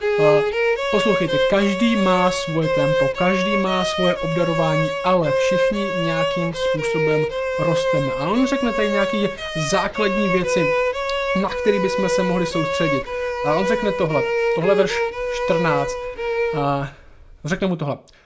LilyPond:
\new Staff \with { instrumentName = "violin" } { \time 4/4 \tempo 4 = 115 gis'4 ais'8 cis''4 c''8 cis''4~ | cis''4 c''4 cis''4 dis''4 | cis''2 c''4 cis''4~ | cis''8 c''8 ais'4 c''2 |
cis''2 dis''4 cis''4 | b'4 cis''4 b'2 | cis''4 b'2 ais'4 | gis'8 ais'8 b'2 ais'4 | }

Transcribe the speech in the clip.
uh, poslouchejte, každý má svoje tempo, každý má svoje obdarování, ale všichni nějakým způsobem rosteme. A on řekne tady nějaké základní věci, na které bychom se mohli soustředit. A on řekne tohle, tohle verš 14, a řekne mu tohle.